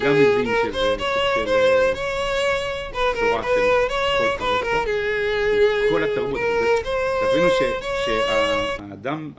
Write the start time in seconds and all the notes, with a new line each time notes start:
0.00 G#4
0.44 A#4
0.73 C5
0.98 C#5
1.45 C5
1.94 C#5
2.93 B4
3.14 A#4
3.43 B4
3.88 C#5
4.39 B4
4.62 A#4
4.85 G#4
6.34 A#4
6.84 C5
7.81 C#5